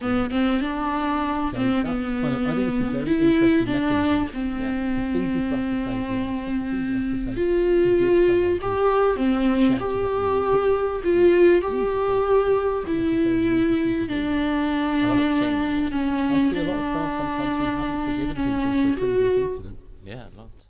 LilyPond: \new Staff \with { instrumentName = "viola" } { \time 4/4 \tempo 4 = 98 b8 c'8 d'4. c'8 b4~ | b4 e'4 d'4 c'4~ | c'1 | f'2 g'4 c'4 |
g'2 f'4 g'4~ | g'4 e'2 d'4~ | d'2 cis'4 d'4~ | d'2 cis'4 fis'4 | }